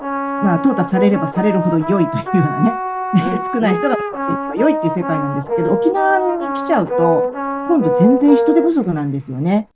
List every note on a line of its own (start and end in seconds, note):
0.00 0.92 C#4
0.92 1.11 B3
1.11 1.34 C#4
1.35 1.79 D#4
1.79 2.25 E4
2.25 3.63 F#4
3.66 4.12 G#4
4.13 4.56 C#4
4.56 4.99 D#4
4.99 5.45 C#4
5.48 5.94 A#3
5.94 6.38 D#4
6.38 6.84 C#4
6.88 7.32 B3
7.32 7.78 C#4
7.78 8.24 B3
8.25 8.71 A#3